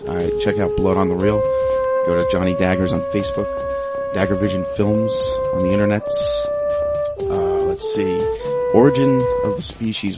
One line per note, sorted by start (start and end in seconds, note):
0.00 1.19 G#4
1.19 2.39 C5
2.39 4.79 C#5
4.79 5.99 C5
5.99 7.17 D5
7.17 7.77 G4
7.80 8.39 A4
8.39 9.59 B4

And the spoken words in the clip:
I check out Blood on the Reel. Go to Johnny Daggers on Facebook, Dagger Vision Films on the internets. Uh, let's see, Origin of the Species.